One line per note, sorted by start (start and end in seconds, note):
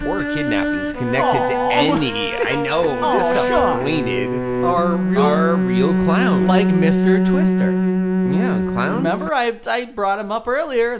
0.00 0.94 D4
0.94 1.88 B3
1.88 2.83 A#3
2.84 3.80 B3
3.82 4.75 B2
4.75 9.28 F#3